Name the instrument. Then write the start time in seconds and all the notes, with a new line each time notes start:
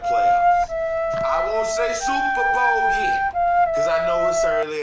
flute
0.00 F5
0.67 E5
1.99 G5
3.33 F5
3.65 E5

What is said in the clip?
playoffs. I won't say Super Bowl yet. Because I know it's early